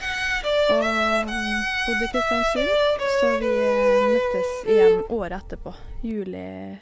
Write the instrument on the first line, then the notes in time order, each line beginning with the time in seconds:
violin
0.00 F#5
0.43 D5
0.81 E5
1.27 F#5
2.13 E5
2.55 D5
2.99 C#5
3.41 B4
4.64 A4